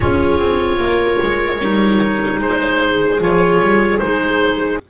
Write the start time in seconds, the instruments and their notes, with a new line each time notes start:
0.00 double bass C#4, clarinet F4, viola G#4, oboe C#5
0.39 double bass C4
0.77 double bass A#3, viola A#4
1.22 double bass G#3
1.59 double bass G3, clarinet D#4
2.39 double bass G#3, viola G#4, oboe C5
3.19 double bass F3, clarinet F4, oboe C#5
3.59 double bass G3
3.98 double bass G#3, clarinet D#4, oboe C5